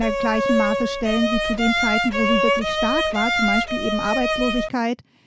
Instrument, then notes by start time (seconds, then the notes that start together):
violin
0.01 C#5
1.04 D#5
1.58 F5
2.12 C#5
2.61 D#5
3.14 F5
3.67 D#5